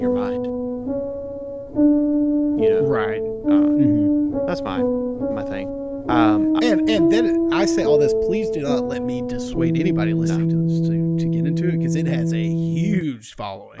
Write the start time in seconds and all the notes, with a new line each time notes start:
0.00 B3
0.86 C#4
1.75 D4
2.57 A3
3.43 D4
4.32 C#4
4.75 B3
5.19 C#4
6.08 D#4
6.96 E4
7.82 A3
8.66 B3
9.54 E3